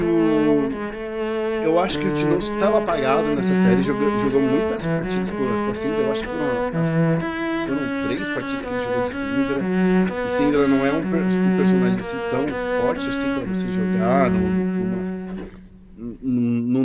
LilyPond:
\new Staff \with { instrumentName = "cello" } { \time 4/4 \tempo 4 = 125 a4. gis8 a2 | d4 gis4 a4 fis4 | gis4 a4 e8 fis8 gis4 | a4 b4 e4 e'4 |
cis'4 d'8 cis'8 b4 cis'4 | fis4 b4 cis'4 fis4~ | fis4 ais4 b4 cis'4 | fis1 | }